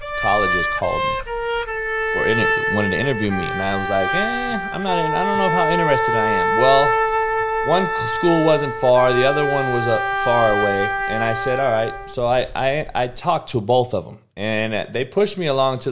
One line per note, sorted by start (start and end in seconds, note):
0.00 0.81 D5
0.81 1.22 C5
1.26 1.66 A#4
1.66 3.28 A4
3.28 4.86 G4
4.86 8.92 A4
8.94 12.18 G4